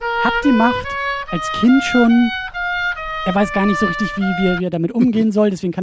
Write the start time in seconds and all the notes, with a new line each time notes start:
0.00 A#4
0.42 B4
0.83 C#5
1.27 D#5
1.67 F5
2.08 F#5
2.53 F5
2.95 D#5
3.37 D5
4.20 F5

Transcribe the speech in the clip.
hat die Macht als Kind schon er weiß gar nicht so richtig, wie, wie, wie er damit umgehen soll, deswegen kann